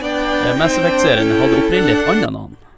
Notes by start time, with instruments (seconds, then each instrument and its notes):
0.00 cello B3, viola D4, violin D5 G5
0.55 cello C4, viola D#4, violin C5
0.86 viola D4
1.14 cello C#4, viola E4, violin A4
1.71 cello D4, viola D4, violin F#5